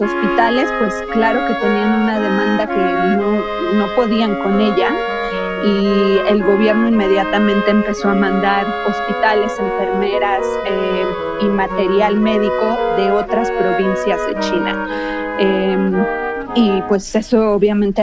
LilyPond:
<<
  \new Staff \with { instrumentName = "flute" } { \time 4/4 \tempo 4 = 113 cis''4 dis''4 f''4 fis''4 | gis''4 f''4 dis''2 | f''2 dis''2 | cis''4 dis''2 f''4~ |
f''2 fis''4 dis''4~ | dis''4 cis''2 dis''4 | f''4 fis''8 f''8 dis''4. cis''8 | b'2 ais'4 gis'4 | }
  \new Staff \with { instrumentName = "oboe" } { \time 4/4 gis'2 cis''2 | dis''4 cis''4 c''2 | cis''2. c''4 | gis'4 c''2 cis''4~ |
cis''2. b'4~ | b'2 ais'4 b'4~ | b'4 cis''4. b'8 ais'4 | gis'2 g'4 dis'4 | }
  \new Staff \with { instrumentName = "clarinet" } { \time 4/4 f'4 gis'2 ais'4 | dis'4 f'8 fis'8 gis'2~ | gis'4 ais'2 gis'8 fis'8 | f'4 dis'4 gis'2~ |
gis'2 fis'2 | gis'2 fis'2 | gis'4 fis'4. gis'8 dis'4~ | dis'4 e'8 cis'8 ais8 b16 cis'16 b4 | }
  \new Staff \with { instrumentName = "bassoon" } { \time 4/4 cis'4 c'4 cis'4 ais4 | c'4 cis'4 gis2 | cis'8 c'8 ais8 gis8 fis4 gis4 | cis4 gis2 cis'4 |
gis4 b4 ais4 b8 ais8 | gis8 fis8 e4 fis4 b4 | ais8 gis8 ais4 b4 g4 | gis4 cis4 dis4 gis,4 | }
>>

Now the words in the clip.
hospitales, pues claro que tenían una demanda que no, no podían con ella y el gobierno inmediatamente empezó a mandar hospitales, enfermeras eh, y material médico de otras provincias de China. Em, y pues eso obviamente